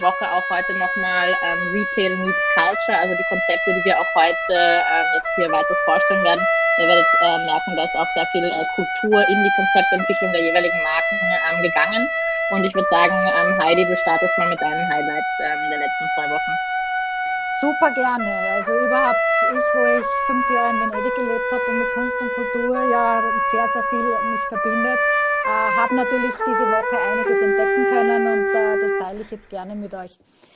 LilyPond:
\new Staff \with { instrumentName = "trumpet" } { \time 4/4 \tempo 4 = 66 cis''2~ cis''8 d''8 e''4~ | e''4 fis''8. e''16 d''4 e''4 | fis''2 g''4 e''4~ | e''2 d''4 e''4 |
fis''1 | e''8 d''8 e''8 d''8 cis''4 b'4~ | b'4 cis''2 d''4 | c''8 b'8 a'8 b'8 g'2 | }